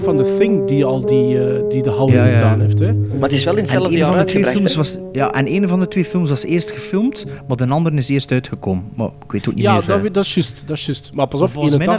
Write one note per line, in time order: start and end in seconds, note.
0.00 1.01 G3
1.01 2.05 G#3
2.07 3.10 G#2
3.12 4.15 C#3
4.15 5.17 F#3
5.17 7.24 G#3
7.24 11.89 C#3